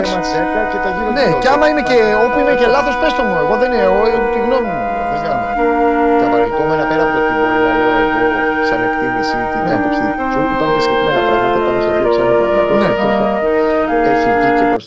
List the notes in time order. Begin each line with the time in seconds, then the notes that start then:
0.00 D#4 B4 F#5
0.94 B3
3.73 A#3
4.62 G#3 F5
5.54 A#3 D4 A#4
6.49 D#3 D#4 G5
9.25 D#4
9.69 D4
10.17 C4 C5
10.65 A#3
11.10 A3 F4 F5
11.58 D#5
12.02 A#3 A#4 D5
12.49 G#3
12.95 G3 A#3 D#5
13.40 D#3 D#4
13.87 A#3 G#4 F5
14.31 D4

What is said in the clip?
θέμα Τζέκα και τα γύρω Ναι, και άμα είμαι και, όπου είμαι και λάθος, πες το μου. Εγώ δεν είναι, εγώ, τη γνώμη μου λέω. Δεν κάνω. Τα παρελκόμενα πέρα από το τι μπορεί να λέω εγώ σαν εκτίμηση ή την ναι. άποψη δική σου, υπάρχουν και συγκεκριμένα πράγματα πάνω στα οποία ψάχνει ο Παναγιώ. Ναι. Και τέλος πάντων έχει βγει και προς